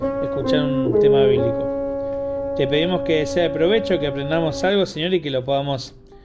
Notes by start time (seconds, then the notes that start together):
0.01 C#4
0.43 C4
0.91 G#3
1.36 C#4